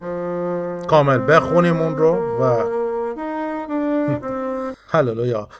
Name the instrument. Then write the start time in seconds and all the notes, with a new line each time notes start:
bassoon
0.00 F3
1.04 C4
2.11 A#3
3.15 D#4
3.67 D4
4.21 C4